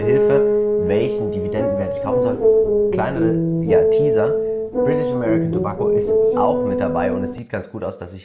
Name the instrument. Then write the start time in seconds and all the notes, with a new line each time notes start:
tuba
0.00 G#3
1.58 C#4
2.09 B3
2.40 A3
2.64 G#3
2.90 F#3
3.15 E3
3.67 A3
4.75 B3
5.25 E3
5.53 F#3
5.78 G#3
6.06 A3
6.31 B3